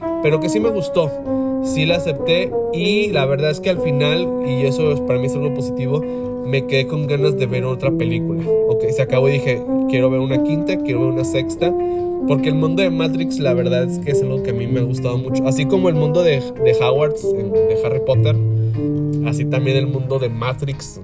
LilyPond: \new Staff \with { instrumentName = "tuba" } { \time 4/4 \tempo 4 = 96 e'8 dis'8 cis'4 c'4 cis'8 b8 | ais8 gis8 fis4 b2~ | b2.~ b8 g8 | fis8 e4 a4 b4 c'8~ |
c'8 d'4 e'4 f'4 c'8~ | c'4. f4 g4 c8~ | c8 c'4 b4 a4 g8 | a4 a,4 d2 | }